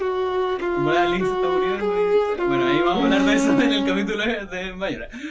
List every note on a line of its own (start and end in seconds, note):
0.00 0.59 F#4
0.60 1.19 F4
1.19 1.78 F#4
1.80 2.38 G#4
2.38 2.96 F4
2.96 4.13 C#4